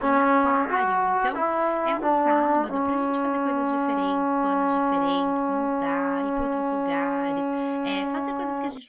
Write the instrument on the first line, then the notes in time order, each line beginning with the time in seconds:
trombone
0.01 C#4
0.69 F#4
1.34 E4
2.01 D4
2.68 C#4